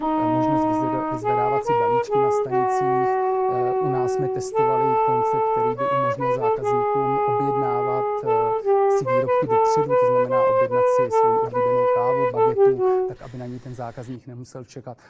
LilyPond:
\new Staff \with { instrumentName = "saxophone" } { \time 4/4 \tempo 4 = 146 dis'2. gis'4 | ais'4 gis'4 fis'2~ | fis'2. a'4~ | a'2 cis''4 b'8 a'8 |
gis'1 | a'4 g'4 c''8 b'8 a'4 | b'4 c''4 b'4 a'4 | b'2 a'8 g'8 fis'4 | }